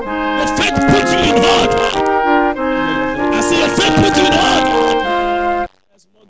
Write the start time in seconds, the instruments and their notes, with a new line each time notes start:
0.00 bassoon G#3, clarinet D#4, oboe C5, flute G#5
0.65 clarinet C#4, bassoon C#4, oboe G#4, flute F5
0.98 bassoon C4, clarinet F4
1.26 bassoon A#3, clarinet A#4, oboe C#5
1.58 clarinet G#4, oboe C5
1.91 bassoon D#4, clarinet G4, oboe A#4, flute G5
2.22 bassoon D4, clarinet F4
2.53 bassoon C4, clarinet D#4, oboe C5, flute G#5
3.15 bassoon D4, clarinet F4, oboe A#4
3.78 clarinet D#4, bassoon D#4, flute G5
4.10 bassoon D4
4.40 bassoon C4, oboe C5
4.71 bassoon A#3
5.02 bassoon G#3, clarinet F4, flute F5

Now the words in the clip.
Your faith puts you in hard. I can't hear your voice. I say your faith puts you in. Small